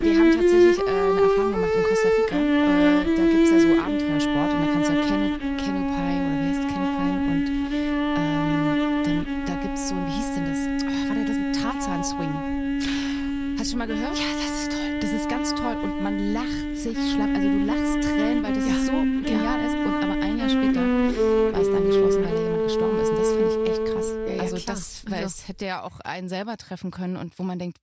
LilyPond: \new Staff \with { instrumentName = "viola" } { \time 4/4 \tempo 4 = 78 e'8 f'8 g'4 a'4 d'4 | e'4 d'2 cis'4~ | cis'2 d'2 | cis'1~ |
cis'2 d'2~ | d'2 cis'4 d'4 | c'4 d'4. c'8 b8 a8 | g4 a2. | }